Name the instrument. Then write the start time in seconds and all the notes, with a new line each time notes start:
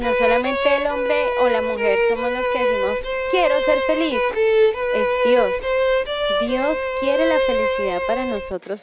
violin
0.01 B4
0.43 C#5
0.89 B4
1.76 A#4
2.15 B4
3.03 C5
4.10 B4
4.34 A4
4.73 B4
5.62 C5
6.06 D5
6.47 C5